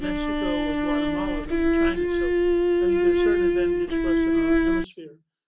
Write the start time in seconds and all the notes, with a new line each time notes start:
0.00 D4
1.50 E4
1.95 F4
3.89 E4